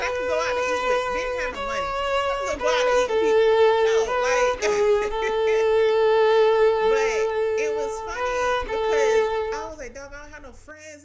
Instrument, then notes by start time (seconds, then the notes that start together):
violin
0.00 B4
1.54 C#5
2.59 B4
3.08 A4
4.07 B4
4.60 G#4
5.10 A4
8.14 B4
8.68 A4